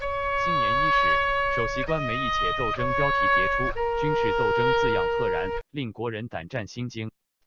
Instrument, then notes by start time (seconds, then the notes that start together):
oboe
0.00 C#5
1.87 D#5
2.77 C#5
3.75 A#4